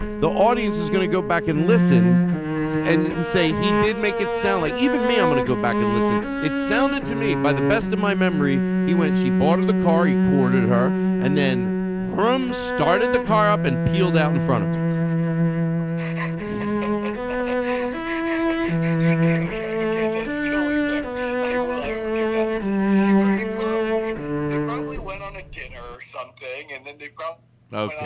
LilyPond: \new Staff \with { instrumentName = "cello" } { \time 4/4 \tempo 4 = 77 gis2 f4 dis4 | ais8 gis8 ais4 b4 gis4 | cis'4 cis4 fis2~ | fis1 |
b4 e2.~ | e4 gis4 b4 e'4 | e4 a4 d'4 b4 | a4 g4 a4 d4 | }